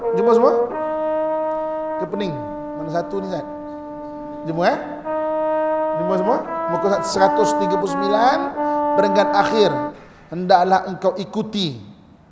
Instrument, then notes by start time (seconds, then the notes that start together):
trombone
0.00 A#3
0.71 D#4
2.09 D4
5.04 D#4
6.44 E4
7.15 D4
7.85 C#4
8.54 D4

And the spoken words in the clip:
Jumpa semua? Ke pening? Mana satu ni Zat? Jumpa eh? Jumpa semua? Muka 139 perenggan akhir hendaklah engkau ikuti.